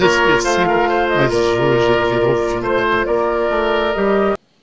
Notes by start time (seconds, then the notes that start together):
0.00 A#3 F4 A#4 C#5
0.43 A3 C5 F5
0.68 A#4
0.89 C5
1.08 D#5
1.29 A#3 A#4 D5
2.61 A3 C5
3.06 A#3 A#4 D5
3.49 A3
3.93 G3 G4 D#5